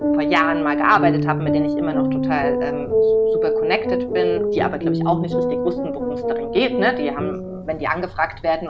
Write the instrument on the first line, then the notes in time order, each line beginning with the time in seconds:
tuba
0.00 D4
0.95 D3
1.45 D4
1.92 C4
2.40 B3
2.88 A3
3.84 B3
4.10 A3
4.33 G#3
4.58 F#3
4.80 E3
5.30 B3
5.75 C#4
5.99 B3
6.22 A#3
6.70 B3
7.18 F#3